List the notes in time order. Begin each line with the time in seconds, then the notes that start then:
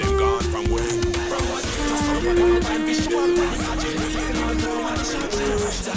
0.00 G4
0.40 F4
1.77 D4
2.21 F4
2.63 D#4
3.07 F4
3.52 D#4
5.27 G#3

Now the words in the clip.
them gone from when. From to some boy come up and fish them. We not change the system on the road. We not change the system.